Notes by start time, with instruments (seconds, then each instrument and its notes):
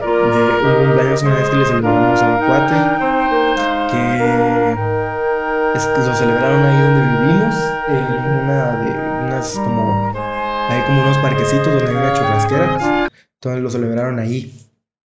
0.00 bassoon A#3, clarinet F4, oboe A#4, flute D5
0.61 bassoon D#3, clarinet G4, flute D#5
1.22 bassoon G#3, clarinet G#4, oboe C5
1.81 bassoon D4, clarinet F4, oboe A#4, flute F5
2.37 clarinet D#4, bassoon D#4, flute G5
2.68 bassoon D4
2.99 bassoon C4, oboe C5
3.29 bassoon A#3
3.55 bassoon G#3, flute F5
4.18 bassoon A#3, clarinet D4, oboe A#4
4.75 bassoon D#3, clarinet D#4, flute G5
8.93 bassoon D#4
9.53 bassoon G3, flute A#5
10.12 bassoon G#3, oboe C5, flute G#5
11.32 clarinet G#4, flute D#5
11.88 bassoon C#4, oboe C#5, flute F5
12.22 flute G5
12.47 bassoon C4, oboe D#5, flute G#5
12.78 bassoon D4, clarinet F4, oboe F5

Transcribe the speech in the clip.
de un cumpleaños una vez que le celebramos a un cuate que es, lo celebraron ahí donde vivimos, en una de unas como, hay como unos parquecitos donde hay una churrasquera, entonces lo celebraron ahí.